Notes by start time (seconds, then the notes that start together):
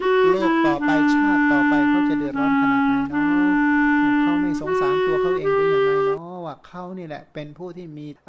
0.00 F#4
0.37 E4
0.78 D4
2.31 C#4
3.09 D4
4.63 F#4
5.41 G4